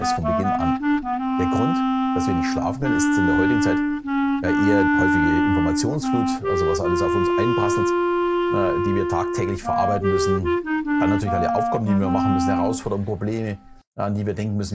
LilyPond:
\new Staff \with { instrumentName = "clarinet" } { \time 4/4 \tempo 4 = 150 b8 a8 b8 c'8 d'8 b8 c'4~ | c'2. d'4~ | d'2 cis'4 d'4~ | d'2. c'4 |
g'4 f'2.~ | f'1 | ais4 g'4 f'8 dis'8 d'4 | ais4. g8 c'2 | }